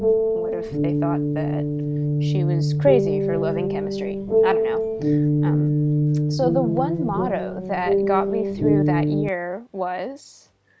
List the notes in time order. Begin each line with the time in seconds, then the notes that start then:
0.00 A3
0.71 D3
2.85 G3
4.29 A3
4.99 D3
6.41 E3
7.16 F#3
7.84 G3
8.60 D3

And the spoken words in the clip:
What if they thought that she was crazy for loving chemistry? I don't know. Um, so, the one motto that got me through that year was